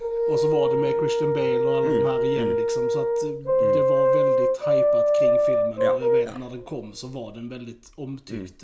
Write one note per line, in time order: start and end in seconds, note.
0.00 3.45 A#4
3.45 4.60 C5
4.60 5.76 D5
5.76 6.01 C5
6.01 6.29 A#4